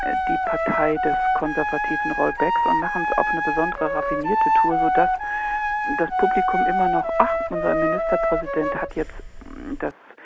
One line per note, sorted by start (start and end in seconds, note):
0.00 0.45 F#5
0.45 0.92 E5
0.94 1.41 F#5
1.42 2.36 G#5
2.37 2.81 A#5
2.81 3.75 G#5
3.75 4.22 C#5
4.23 4.69 A5
4.69 5.16 F#5
5.18 6.08 G#5
6.08 7.02 F#5
7.02 7.49 E5
7.51 7.97 D#5
7.97 8.44 E5
8.44 8.91 C#5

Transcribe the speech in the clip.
die Partei des konservativen Rollbacks und machen es auf eine besondere raffinierte Tour, sodass das Publikum immer noch, ach, unser Ministerpräsident hat jetzt das